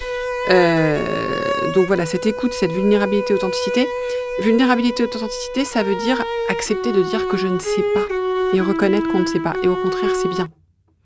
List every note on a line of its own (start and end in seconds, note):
0.00 0.93 B4
0.95 1.90 C#5
1.90 5.71 B4
5.71 6.67 A#4
6.68 7.63 F#4
7.63 8.10 G#4
8.10 8.57 F#4
8.58 9.52 E4
9.52 10.46 F#4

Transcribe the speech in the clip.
Euh, donc voilà, cette écoute, cette vulnérabilité, authenticité. Vulnérabilité, authenticité, ça veut dire accepter de dire que je ne sais pas et reconnaître qu'on ne sait pas. Et au contraire, c'est bien.